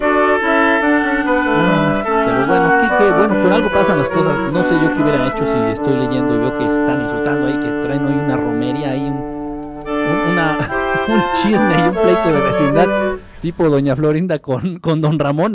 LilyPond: <<
  \new Staff \with { instrumentName = "flute" } { \time 4/4 \tempo 4 = 146 d''4 e''4 fis''2 | e''2 fis''4 d''4 | b'4 cis''2 b'4 | e''2 fis''2~ |
fis''1~ | fis''1~ | fis''2 g''4 a''4 | g''8 f''8 e''4 d''2 | }
  \new Staff \with { instrumentName = "oboe" } { \time 4/4 a'2. b'4~ | b'4 a'8 g'8 fis'2 | b'2 ais'4 fis'4 | b'4 a'2.~ |
a'1~ | a'1 | d''2 c''2 | d''4 cis''4 d''8 cis''8 b'4 | }
  \new Staff \with { instrumentName = "clarinet" } { \time 4/4 fis'4 e'4 d'2~ | d'4 cis'2 b8 cis'8 | d'4 g'4 fis'8 e'8 d'4~ | d'4 cis'4 d'2~ |
d'1~ | d'1 | a'2 g'4 f'8 e'8 | d'4 a'2 g'8 fis'8 | }
  \new Staff \with { instrumentName = "bassoon" } { \time 4/4 d'4 cis'4 d'8 cis'8 b8 a8 | g4 a4 ais4 b8 a8 | g8 fis8 e4 fis4 b,4 | gis4 a4 d2~ |
d1~ | d1 | d'2 e'4 f'4 | b4 a4 fis4 g4 | }
>>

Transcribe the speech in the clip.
Nada más. Pero bueno, que, bueno, por algo pasan las cosas. No sé yo qué hubiera hecho si estoy leyendo y veo que están insultando ahí, que traen hoy una romería ahí, un, una, un chisme y un pleito de vecindad tipo Doña Florinda con, con Don Ramón.